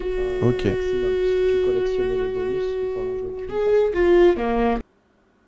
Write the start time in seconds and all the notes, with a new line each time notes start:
0.00 F#4
3.49 G#4
3.93 F4
4.37 A#3